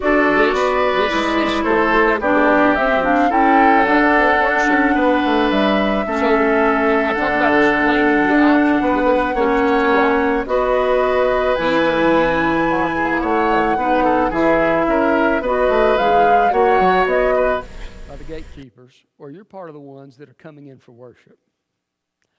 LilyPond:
<<
  \new Staff \with { instrumentName = "flute" } { \time 4/4 \tempo 4 = 109 d''2. c''4 | d''4 e''8 f''8 g''4 fis''4~ | fis''2 e''2~ | e''4 fis''2.~ |
fis''2. dis''4~ | dis''4 gis''2. | fis''2 e''2 | dis''4 f''4 fis''4 dis''4 | }
  \new Staff \with { instrumentName = "oboe" } { \time 4/4 a'4 b'2 a'4 | g'2 a'2~ | a'4 b'2 a'4~ | a'1 |
b'4 cis''2 b'4~ | b'2.~ b'8 gis'8 | cis''4 b'8 a'8 gis'4 ais'4 | b'2 cis''4. b'8 | }
  \new Staff \with { instrumentName = "clarinet" } { \time 4/4 fis'2 e'2 | d'4 c'8 d'8 e'4 d'4~ | d'2. cis'4~ | cis'4 d'2.~ |
d'4 cis'2 fis'4~ | fis'4 e'2.~ | e'4 dis'4 e'2 | fis'4 gis'4 fis'2 | }
  \new Staff \with { instrumentName = "bassoon" } { \time 4/4 d'4 b4 gis4 a4 | b4 c'4 cis'4 d'4~ | d'8 cis'8 b8 a8 g4 a4~ | a4 d2 d'4 |
b4 ais2 b4~ | b4 e2. | a4 b4 e4 cis'4 | b8 a8 gis4 ais8 fis8 b4 | }
>>